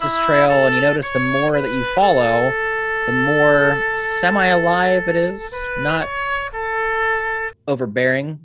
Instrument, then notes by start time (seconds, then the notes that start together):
oboe
0.00 E4
0.48 A4
1.02 C#5
1.52 B4
2.01 A4
5.52 B4
6.00 C#5
6.52 A4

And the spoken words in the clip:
this trail and you notice the more that you follow, the more semi-alive it is. Not overbearing,